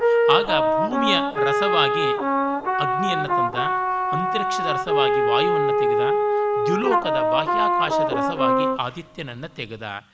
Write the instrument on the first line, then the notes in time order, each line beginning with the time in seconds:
trombone
0.00 A#4
0.47 D#4
0.90 C#4
1.35 G#4
2.19 C#4
2.65 F#4
3.28 F4
3.56 F#4
4.87 G#4
6.83 G4
6.91 F4
7.03 D#4
7.46 F4
7.89 D#4
8.13 C#4
8.35 C4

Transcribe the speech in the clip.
ಆಗ ಭೂಮಿಯ ರಸವಾಗಿ ಅಗ್ನಿಯನ್ನು ತಂದ, ಅಂತರಿಕ್ಷದ ರಸವಾಗಿ ವಾಯುವನ್ನು ತೆಗೆದ, ದ್ಯುಲೋಕದ ಬಾಹ್ಯಾಕಾಶದ ರಸವಾಗಿ ಆದಿತ್ಯನನ್ನು ತೆಗೆದ।